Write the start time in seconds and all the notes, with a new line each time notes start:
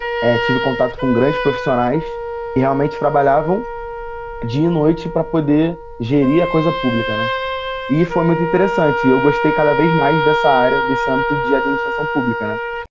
0.00 A#4
0.97 B4
1.92 A#4
6.20 C5
8.09 A#4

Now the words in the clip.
é, tive contato com grandes profissionais que realmente trabalhavam dia e noite para poder gerir a coisa pública, né? E foi muito interessante. Eu gostei cada vez mais dessa área, desse âmbito de administração pública, né?